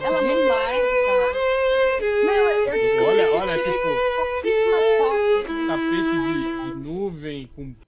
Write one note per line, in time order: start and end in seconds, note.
0.00 0.67 C5
0.67 1.33 B4
1.33 2.00 C5
2.00 2.68 G#4
2.71 3.39 A4
3.40 4.43 B4
4.43 5.10 A4
5.10 5.44 G#4
5.47 6.83 E4